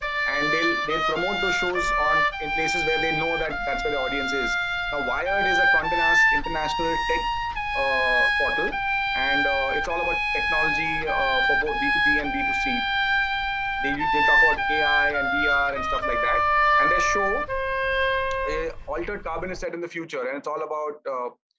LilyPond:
\new Staff \with { instrumentName = "oboe" } { \time 4/4 \tempo 4 = 103 d''4. dis''8 f''4 d''4 | g''2 f''2~ | f''4 g''4 a''4 ais''4~ | ais''4 gis''2 g''4~ |
g''4 gis''2 g''4 | gis''4 g''2. | a''4 g''4 f''4 dis''8 d''8~ | d''2 c''2 | }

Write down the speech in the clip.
And they'll they'll promote those shows on in places where they know that that's where the audience is. Now wired is a Condé Nast international tech uh, portal. And uh, it's all about technology uh, for both b2b and b2c they they talk about AI and VR and stuff like that. And they show a altered carbon is set in the future, and it's all about uh,